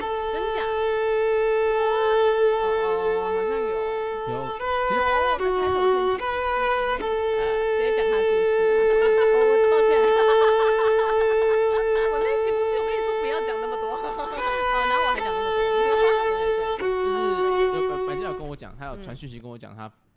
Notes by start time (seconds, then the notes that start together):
0.00 A4
4.59 B4
5.39 F#4
6.19 B4
7.00 A4
14.37 B4
15.19 A4
16.80 F#4